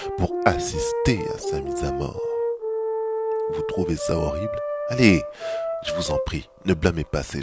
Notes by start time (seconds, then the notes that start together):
0.00 G4
0.28 F4
0.72 A#4
1.16 A4
1.42 G4
1.63 F4
2.14 A#4
2.59 A4
3.96 D5
5.39 E5
5.85 D5
6.06 C5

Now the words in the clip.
pour assister à sa mise à mort. Vous trouvez ça horrible? Allez, je vous en prie, ne blâmez pas ces